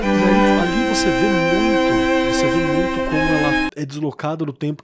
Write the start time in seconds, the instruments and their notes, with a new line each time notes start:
0.00 cello G3, viola D4, violin B4 G5
0.63 cello C4, viola E4, violin C5
3.10 viola D#4, violin G#5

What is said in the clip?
E aí ali você vê muito, você vê muito como ela é deslocada do tempo